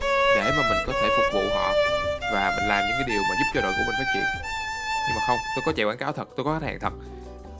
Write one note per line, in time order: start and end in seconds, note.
0.01 0.41 C#5
0.41 0.85 E5
0.90 1.30 C#5
1.30 2.18 D5
2.21 3.08 F5
3.08 3.52 A5
3.54 4.42 G5
4.42 5.73 A5